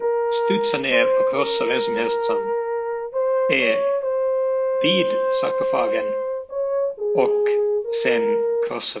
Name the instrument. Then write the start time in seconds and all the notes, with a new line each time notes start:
horn
0.00 A#4
0.90 C5
1.35 A#4
3.13 C5
3.58 C#5
4.02 C5
6.49 C#5
6.97 G#4
7.84 A#4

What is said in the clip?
studsa ner och krossa vem som helst som är vid sarkofagen och sen krossa